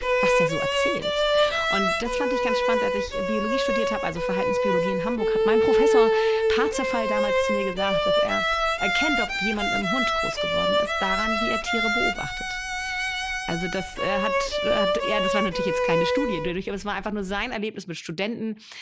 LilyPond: \new Staff \with { instrumentName = "violin" } { \time 4/4 \tempo 4 = 116 b'4 cis''4 d''4 e''4 | b'2 cis''2 | b'2 a'2~ | a'4 c''2 d''4 |
e''4 f''4 g''8 f''8 e''4 | d''4 e''4. f''4 fis''8~ | fis''2. cis''4 | d''4 cis''4 b'2 | }